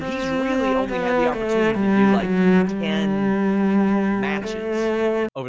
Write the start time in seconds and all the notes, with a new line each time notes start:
0.00 C4
0.89 B3
1.33 A3
1.74 G3
2.22 F#3
2.66 G3
4.42 A3